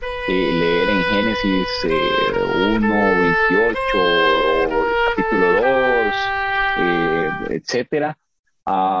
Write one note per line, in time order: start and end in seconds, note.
0.02 1.89 B4
1.89 2.32 C5
2.32 2.79 A#4
2.81 3.73 A4
3.73 4.67 C5
4.70 5.16 A#4
5.16 5.61 A4
5.61 7.49 G4